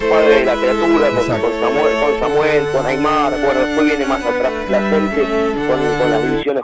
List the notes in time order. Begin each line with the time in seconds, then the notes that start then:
0.00 A3 E4 A4 C5
0.41 G#3 B4 E5
0.68 A4
0.90 B4
1.32 A3 A4 C#5
2.21 D3 D4 F#5
3.35 D4
4.01 C#4
4.20 B3 B4
4.44 A3
4.67 G3 E5
5.10 A3 C#4 A4
5.54 D3 D4 F#5
6.23 E4